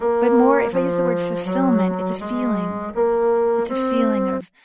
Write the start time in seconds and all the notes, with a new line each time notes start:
0.00 A#3
0.72 F3
1.44 F#3
2.19 G#3
2.94 A#3
3.68 C4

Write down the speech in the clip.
But more, if I use the word fulfillment, it's a feeling. It's a feeling of,